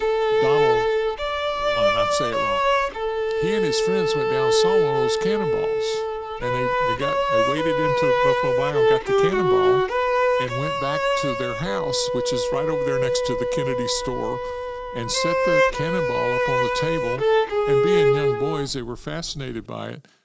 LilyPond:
\new Staff \with { instrumentName = "violin" } { \time 4/4 \tempo 4 = 103 a'2 d''2 | cis''4 a'2.~ | a'2. b'4 | cis''4 b'2 a'8 g'8 |
fis'4 b'4 cis''2 | b'1~ | b'2 c''4 b'4~ | b'4. a'8 gis'2 | }